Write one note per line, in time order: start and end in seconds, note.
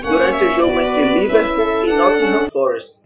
0.00 0.66 A#3
0.00 0.62 C#4
0.00 0.63 C#5
0.00 0.31 F#5
0.31 0.61 E5
0.61 1.28 B3
0.61 1.23 F#4
0.61 1.23 D5
0.68 1.58 B4
1.26 1.88 C#4
1.26 1.87 E4
1.26 1.86 E5
1.58 2.49 A4
1.86 2.17 D4
1.86 2.49 D4
1.86 2.48 F#5
2.17 2.48 C#4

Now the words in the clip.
durante o jogo entre Liverpool e Nottingham Forest,